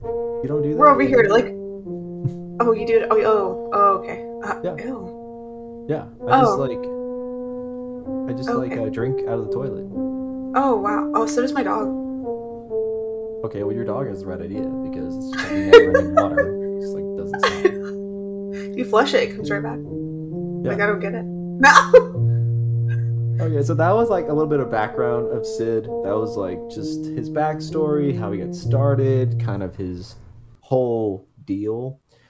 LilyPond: \new Staff \with { instrumentName = "tuba" } { \time 4/4 \tempo 4 = 65 ais8 a8 g4 f4 ais4~ | ais2~ ais8. b4~ b16~ | b8. c'4 g'8 g8 c'4 d'16~ | d'8. c'8 ais8 a4 g4 c'16~ |
c'8. d'4 g2~ g16~ | g4 d8 dis8 f2 | ais,2 ais4 a4 | ais4 dis4 f4 ais,4 | }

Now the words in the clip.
you don't do that. We're over here, like. Oh, you did. Oh, oh, oh okay. Uh, Yeah. Ew. Yeah, I just Oh. like. I just like Okay. uh, drink out of the toilet. Oh wow. Oh, so does my dog. Okay, well your dog has the right idea because it's just like never ending water. Just like doesn't stop. You flush it, it comes right back. Yeah. Like I don't get it. No. Okay, so that was like a little bit of background of Sid. That was like just his backstory, how he got started, kind of his whole deal.